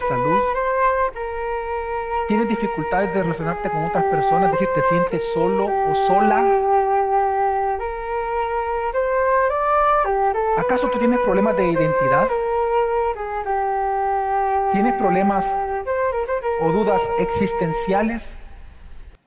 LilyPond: \new Staff \with { instrumentName = "flute" } { \time 4/4 \tempo 4 = 106 b'4 c''4 ais'2~ | ais'2 gis'4 g'4 | c''4 ais'4 g'2~ | g'4.~ g'16 ais'2 c''16~ |
c''8. d''4 g'8 a'8 b'4~ b'16~ | b'8. c''4 ais'4. gis'8 g'16~ | g'1 | c''8 ais'16 c''16 ais'2. | }